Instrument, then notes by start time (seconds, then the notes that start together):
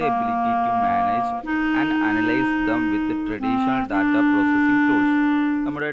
clarinet
0.00 A#3
1.43 D#4
3.39 C4
3.89 D4